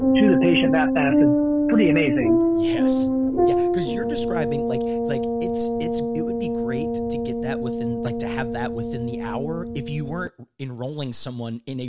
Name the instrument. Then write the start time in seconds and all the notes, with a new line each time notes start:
tuba
0.00 C4
1.09 D4
2.23 E4
2.77 C4
3.37 F4
3.85 A#3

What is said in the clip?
to the patient that fast is pretty amazing. Yes. Yeah, because you're describing like like it's it's it would be great to get that within like to have that within the hour if you weren't enrolling someone in a